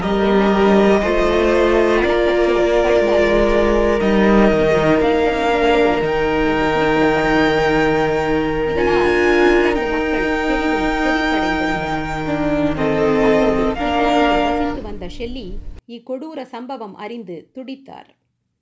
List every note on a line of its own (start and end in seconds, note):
0.00 1.01 G3
0.00 1.01 G4
0.00 1.00 A#4
0.00 2.01 D#5
1.01 2.02 A3
1.01 3.99 F4
1.01 2.01 C5
2.01 3.00 A#3
2.01 12.76 A#4
2.01 4.00 D5
3.00 4.00 G#3
3.99 4.51 G3
3.99 5.49 D#4
3.99 5.00 D#5
4.51 5.00 D#3
5.00 6.00 A#3
5.00 6.00 F5
5.51 6.01 D4
6.01 9.01 D#3
6.01 8.75 D#4
6.01 8.77 G5
8.75 9.75 F4
8.75 9.74 G#5
9.02 9.76 D4
9.74 12.25 D#4
9.74 11.76 D#4
9.74 12.74 G5
11.76 13.74 D#3
12.26 12.75 D4
12.75 13.75 C4
12.75 13.76 A4
12.75 13.74 D#5
13.74 14.74 A#3
13.74 14.79 D4
13.74 14.77 A#4
13.74 14.74 F5